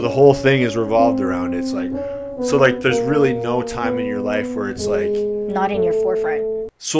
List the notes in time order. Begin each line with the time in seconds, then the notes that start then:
0.00 C#4
0.96 C4
1.92 C#4
2.37 B3
2.88 A#3
3.82 B3
4.77 G#3
5.73 A3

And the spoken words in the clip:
the whole thing is revolved around it. It's like, so like, there's really no time in your life where it's like, not in your forefront so